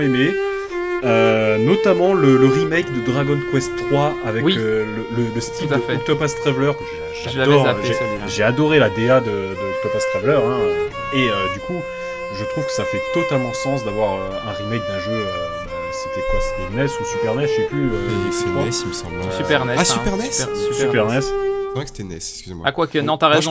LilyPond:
\new Staff \with { instrumentName = "violin" } { \time 4/4 \tempo 4 = 88 g'4 f'8 g'8 a'4 g'4 | f'2. ais'4~ | ais'2. c''4 | ais'2 c''4 gis'4 |
cis''4 c''2.~ | c''4 d''2 c''4~ | c''8 ais'4 a'8 f'2 | ais'2 gis'4 g'4 | }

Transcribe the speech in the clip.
aimé. Euh, notamment le, le remake de Dragon Quest 3 avec Oui. euh, le, le- le style de. Octopus Traveler que j'adore. J'ai- adoré la DA de, de Octopus Traveler hein, et euh, du coup je trouve que ça fait totalement sens d'avoir euh, un remake d'un jeu. euh, bah, c'était quoi C'était NES ou Super NES Je sais plus. euh, C'est. NES, il me semble. hein. Euh, Super NES. Ah, hein. Super NES Super, Super, NES. C'est vrai que c'était NES, excusez-moi. Ah, quoique, non, t'as Moi, je raison.